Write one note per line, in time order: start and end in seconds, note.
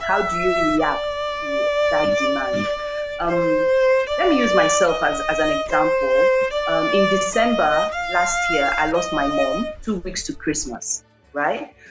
0.00 0.79 E5
0.79 3.22 D5
3.28 4.06 C5
4.06 4.87 D5
4.88 5.69 D#5
5.69 6.50 C5
6.50 7.31 D5
7.33 7.92 D#5
7.92 8.93 F5
8.94 9.75 D#5